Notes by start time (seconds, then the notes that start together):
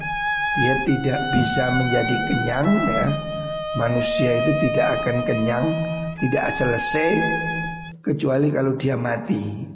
0.00 G#5
0.86 F#5
2.63 E5
3.06 D#5
6.17 G#5